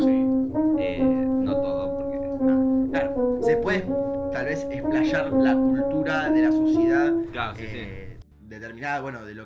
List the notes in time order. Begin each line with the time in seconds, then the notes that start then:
0.00 C4
0.53 D#4
0.73 C#4
0.98 C4
1.47 C#4
2.39 C4
2.92 C#4
3.15 B3
3.41 A#3
3.64 F#3
3.87 C#4
4.83 D#4
5.06 C#4
5.31 C4
5.76 C#4
6.26 D#4
6.74 E4